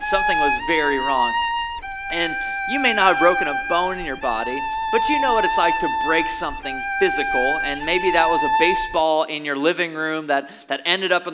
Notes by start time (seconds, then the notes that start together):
0.00 G#5
0.59 A#5
1.82 G5
4.21 A5
6.62 G5
7.79 A5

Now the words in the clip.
Something was very wrong. And you may not have broken a bone in your body, but you know what it's like to break something physical. And maybe that was a baseball in your living room that, that ended up in